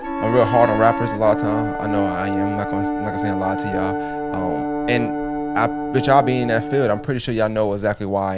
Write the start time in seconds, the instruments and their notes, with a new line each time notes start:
0.00 bassoon C#4, clarinet E4, oboe C#5, flute A5
1.18 clarinet D4, bassoon D4, oboe A4, flute F#5
3.53 bassoon D3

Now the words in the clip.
I'm real hard on rappers a lot of time. I know I am. I'm not gonna I'm not gonna say a lot to y'all. Um, and I, but y'all being in that field, I'm pretty sure y'all know exactly why I